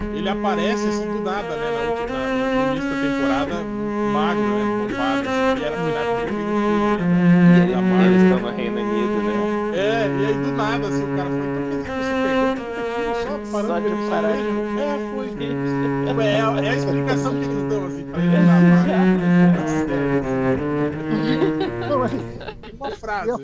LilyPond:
\new Staff \with { instrumentName = "cello" } { \time 4/4 \tempo 4 = 86 gis2 ais4 c'4 | cis'4 gis2 cis'8 c'8 | ais4 gis4 f4 fis4 | gis2 cis2~ |
cis4 c'4 ais4 gis4~ | gis2 cis2~ | cis2 f4 fis8 f8 | dis8 cis8 c8 d8 dis4 ais,4 | }